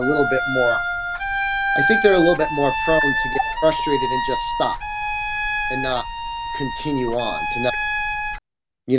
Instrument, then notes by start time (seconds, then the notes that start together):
oboe
0.00 F5
1.19 G5
2.38 A5
3.55 A#5
4.80 G#5
5.95 A#5
7.18 G#5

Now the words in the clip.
little bit more. I think they're a little bit more prone to get frustrated and just stop, and not continue on to not, you